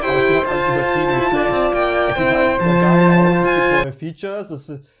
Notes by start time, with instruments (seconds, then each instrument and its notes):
0.00 cello E4, horn G4, flute C5, violin G5
0.44 cello F4, horn F4, violin A5
1.11 cello E4
1.32 cello D4, flute D5
1.50 cello C4
1.73 cello A#3, violin G5
2.15 cello C4, horn E4, flute C5
2.59 cello F3, horn F4, violin A5
3.43 cello F4, violin G#5